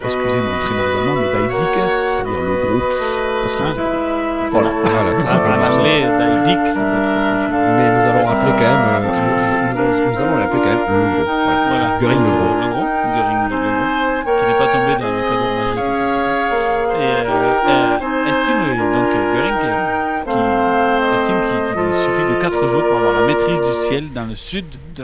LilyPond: <<
  \new Staff \with { instrumentName = "flute" } { \time 4/4 \tempo 4 = 80 dis''4. e''8 fis''4 dis''4~ | dis''4 e''4 cis''4 d''4 | f''4 e''4 f''4 e''4 | f''2. g''4 |
gis''4 g''4 gis''4 g''4 | gis''4 f''2 g''4 | gis''2 g''4 f''4 | dis''2 d''2 | }
  \new Staff \with { instrumentName = "oboe" } { \time 4/4 b'2 cis''4 b'4~ | b'2 a'2~ | a'4 ais'4 a'4 ais'4 | a'4 ais'2.~ |
ais'2 c''4 cis''4 | dis''4 cis''4. c''8 ais'4 | c''4 ais'2 c''4~ | c''4 a'4 ais'2 | }
  \new Staff \with { instrumentName = "clarinet" } { \time 4/4 fis'1~ | fis'4 e'2 a4 | d'2. c'8 ais8 | c'4 d'8 dis'8 f'8 d'8 dis'4 |
f'4 dis'2 ais'4 | gis'2. g'8 f'8 | dis'4 f'4 dis'4 c'4~ | c'4 f'2. | }
  \new Staff \with { instrumentName = "bassoon" } { \time 4/4 b,4 b4 ais4 b4 | a4 gis4 a4 f8 e8 | d4 g4 d4 g4 | f4 ais8 c'8 d'8 ais8 dis'4 |
d'4 dis'4 c'4 ais4 | c'4 cis'4 ais4 dis'8 d'8 | c'4 d'4 dis'4 a4~ | a4 f4 ais2 | }
>>